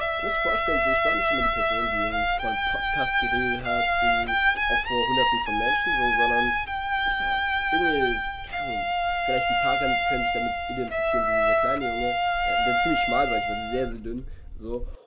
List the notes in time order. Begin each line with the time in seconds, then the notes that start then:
0.00 E5
2.11 F5
2.38 G5
3.64 F5
4.27 G5
4.56 G#5
4.85 A#5
5.45 G#5
6.66 G5
8.52 F5
10.90 E5
11.80 F5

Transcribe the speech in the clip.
ich muss sich vorstellen, so ich war nicht immer die Person, die irgendwie vor einem Podcast geredet hat, irgendwie auch vor hunderten von Menschen, so, sondern ich war irgendwie, keine Ahnung, vielleicht ein paar können, sich damit identifizieren, so dieser kleine Junge, der, der ziemlich schmal war, ich war sehr, sehr dünn, so.